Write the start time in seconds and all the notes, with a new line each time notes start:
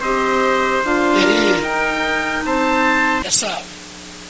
0.00 C4 G4 C5 D#5
0.84 D4 F4 F5
1.21 A#4
1.60 D#4 G5
2.45 C4 C5 A5